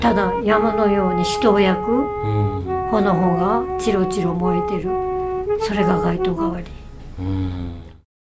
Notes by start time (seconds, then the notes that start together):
0.00 A#4
0.45 G#4
2.62 F#4
4.38 G#4
4.80 F#4
5.46 G#4
5.58 A4
5.70 G#4
6.14 F#4
6.33 E4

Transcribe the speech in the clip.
ただ山のように人を焼くうん。炎がチロチロ燃えてるそれが街灯代わりうん